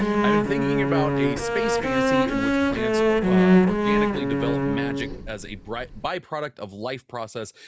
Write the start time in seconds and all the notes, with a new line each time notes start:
0.00 G#3
0.45 C#3
1.38 A#3
1.83 C4
2.28 C#4
2.76 A3
3.22 F#3
3.68 G#3
4.16 C#3